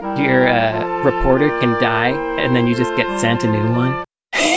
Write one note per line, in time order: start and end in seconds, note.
0.00 0.68 G3
0.00 0.67 E4
0.00 0.67 A#4
0.00 0.70 G5
0.68 1.35 F3
0.68 2.03 F4
0.68 1.36 A4
0.68 1.35 A5
1.35 2.69 A#3
1.35 2.04 D5
1.35 2.70 G5
2.04 2.71 E4
2.04 3.72 C5
2.69 3.03 A3
2.69 4.04 F4
2.69 4.04 A5
3.07 3.38 G3
3.38 4.04 F3
3.72 4.04 D5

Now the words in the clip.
your uh, reporter can die and then you just get sent a new one